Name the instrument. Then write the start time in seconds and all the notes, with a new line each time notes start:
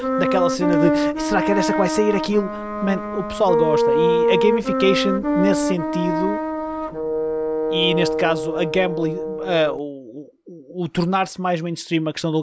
bassoon
0.00 C4
0.59 D4
1.14 D#4
2.31 G#3
3.46 A#3
4.63 C4
5.21 D4
5.76 D#4
6.91 D#3